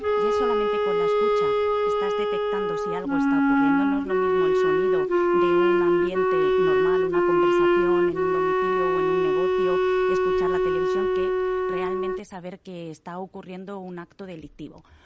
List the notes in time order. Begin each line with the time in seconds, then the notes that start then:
0.00 G#4
3.04 C#4
4.05 F#4
5.07 F4
6.11 F#4
7.10 F4
8.12 F#4